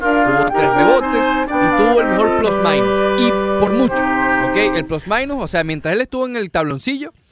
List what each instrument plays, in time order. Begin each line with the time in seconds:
0.00 bassoon D4, oboe F4, clarinet A#4, flute F5
0.25 clarinet G#4
0.49 bassoon D#4, clarinet G4, oboe A#4, flute G5
0.73 bassoon D4, clarinet F4
0.97 bassoon C4, clarinet D#4, oboe C5, flute G#5
1.46 bassoon B3, clarinet D4, oboe D5, flute G5
1.71 flute F5
1.95 bassoon C4, clarinet D#4, oboe G4, flute D#5
2.19 clarinet F4, oboe A4
2.43 bassoon G3, clarinet G4, oboe B4, flute D5
3.86 bassoon C3, clarinet D#4, oboe G4, flute C5